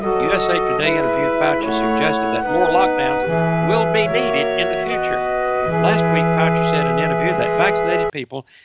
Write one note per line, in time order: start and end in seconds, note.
0.00 0.81 F#3
0.00 0.80 F#4
0.00 0.83 A4
0.00 0.81 D#5
0.80 1.62 G#3
0.80 2.42 E4
0.80 1.62 B4
0.80 1.63 E5
1.62 2.43 A3
1.62 2.43 C#5
1.62 3.27 F#5
2.43 3.24 B3
2.43 3.24 D#4
2.43 4.05 B4
3.25 4.07 E3
3.25 4.06 G#4
3.25 4.89 E5
4.05 4.84 A#3
4.05 5.68 F#4
4.05 4.86 C#5
4.84 5.66 B3
4.84 8.10 B4
4.84 5.70 D#5
5.66 7.28 E3
5.66 8.10 G#4
5.66 8.10 E5
7.32 8.10 G#3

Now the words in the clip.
The USA Today interview Fauci suggested that more lockdowns will be needed in the future. Last week, Fauci said in an interview that vaccinated people